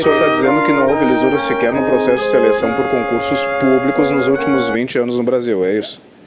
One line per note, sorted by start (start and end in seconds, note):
0.00 0.42 D#4
0.00 0.45 G4
0.00 1.73 A#4
0.00 0.42 D#5
0.42 0.86 D4
0.42 0.89 F4
0.42 0.85 F5
0.87 1.30 D#4
0.87 1.32 D#4
0.87 1.74 G5
1.30 1.74 A#3
1.30 1.69 C#4
1.69 2.15 C4
1.69 2.12 D#4
1.69 2.18 G#4
1.69 2.61 G#5
2.15 2.58 G#3
2.15 4.34 G#4
2.15 2.61 C5
2.60 3.90 C#4
2.60 4.76 C#5
2.60 4.34 F5
3.94 4.37 B3
4.34 4.76 A#3
4.34 4.76 C#4
4.34 4.76 F#5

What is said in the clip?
o senhor está dizendo que não houve lisura sequer no processo de seleção por concursos públicos nos últimos 20 anos no Brasil, é isso?